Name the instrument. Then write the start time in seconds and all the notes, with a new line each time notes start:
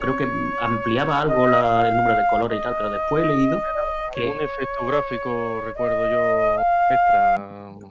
flute
0.00 C#5
1.26 D#5
1.61 F5
2.47 D#5
4.13 C#5
5.75 D#5
6.57 F5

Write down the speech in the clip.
Creo que ampliaba algo la, el número de colores y tal, pero después he leído. Era algún efecto gráfico, recuerdo yo, extra,